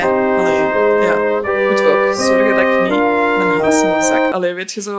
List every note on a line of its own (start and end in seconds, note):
0.00 0.72 C4
0.00 1.43 D#4
0.00 0.72 G4
0.00 1.43 C5
0.72 1.44 G#3
0.72 1.44 C5
1.43 2.16 G3
1.43 2.90 G4
1.43 2.16 B4
1.43 2.15 D5
2.16 2.87 C4
2.16 2.87 C5
2.16 2.90 D#5
2.87 3.59 D4
2.87 3.61 F4
2.87 3.96 A#4
2.87 3.62 F5
3.61 4.32 D#4
3.61 4.32 G5
4.00 4.32 C5